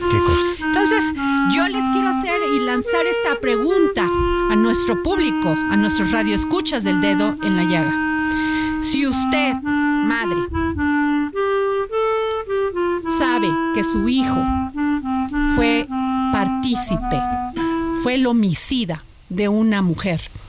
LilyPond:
\new Staff \with { instrumentName = "clarinet" } { \time 4/4 \tempo 4 = 106 f'4 dis'4 cis'4 c'4 | gis'4 ais'4 gis'8 g'8 f'4~ | f'4 dis'2. | d'4 dis'2. |
c'4 d'4 f'8 e'8 d'4 | g'4 a'4 g'8 f'8 e'4~ | e'4 c'4 d'8 c'8 d'4 | c'4. b16 a16 b4 e'4 | }